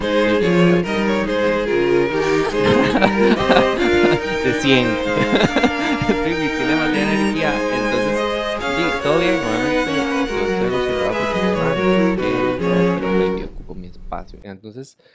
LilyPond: <<
  \new Staff \with { instrumentName = "violin" } { \time 4/4 \tempo 4 = 143 c''4 cis''4 dis''8 cis''8 c''4 | ais'2 c''4 ais'4 | dis''4 f''4 g''2 | f''2. g''4~ |
g''8 ais''4 gis''2 dis''8~ | dis''8 f''4 fis''2~ fis''8~ | fis''4. dis''4 e''8 dis''8 cis''8~ | cis''4 b'4 cis''4 ais'4 | }
  \new Staff \with { instrumentName = "violin" } { \time 4/4 gis'2 ais'4 gis'4~ | gis'4 g'4 gis'4 ais'4 | c''4 ais'2 c''4~ | c''4 ais'2.~ |
ais'4. c''2~ c''8~ | c''8 cis''2~ cis''8 b'8 cis''8 | b'8 ais'4 b'2~ b'8 | ais'4 fis'4 gis'4 fis'4 | }
  \new Staff \with { instrumentName = "viola" } { \time 4/4 dis'4 f'4 dis'2 | f'4 dis'2~ dis'8 f'8 | g'4 f'4 dis'2~ | dis'4 d'2 dis'4~ |
dis'2.~ dis'8 gis'8~ | gis'4. fis'8 e'8 dis'4 cis'8~ | cis'8 fis'2 gis'4. | fis'8 e'8 dis'4 cis'2 | }
  \new Staff \with { instrumentName = "cello" } { \time 4/4 gis4 f4 g4 gis4 | cis4 dis4 gis4 g4 | c'4 d'4 dis'8 d'8 c'8 ais8 | gis4 ais2 dis'4~ |
dis'8 g4 gis2~ gis8~ | gis8 cis'8 b16 cis'16 ais4 b4 ais8~ | ais8 gis8 fis8 b8 ais8 gis8 fis8 e8 | fis4 b,4 f4 fis4 | }
>>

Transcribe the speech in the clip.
baby, él está en 150. De 100. Baby, tiene demasiada Ay, energía. no. Entonces, di, todo bien. Obviamente, yo estoy acostumbrado porque es mi hermano y lo quiero y todo, pero baby, ocupo mi espacio. Entonces,